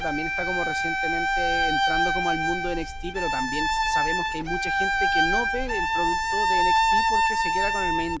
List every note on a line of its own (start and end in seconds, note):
0.00 3.14 G5
3.14 4.40 A5
4.45 5.68 G5
5.68 8.17 A5